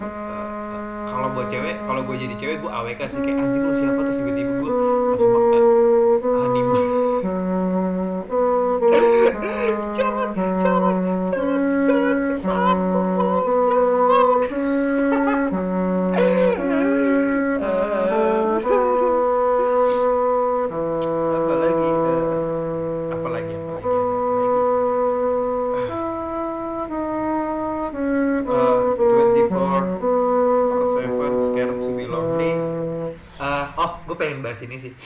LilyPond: \new Staff \with { instrumentName = "bassoon" } { \time 4/4 \tempo 4 = 58 gis2. cis'4~ | cis'8 b8 ais4 b4 fis4 | b8 ais8 gis4 fis4 cis'4 | fis4 b4 cis'4 fis4 |
cis'4 gis8 a8 b2 | e2. b4~ | b4 e'4 dis'4 cis'8 b8 | ais8 fis8 b4 b,4 e4 | }